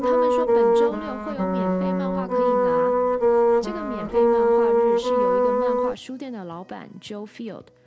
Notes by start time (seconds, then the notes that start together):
0.00 B3
0.46 A#3
0.90 G#3
1.37 F#3
2.28 B3
3.19 A#3
3.62 G#3
4.12 A#3
5.01 B3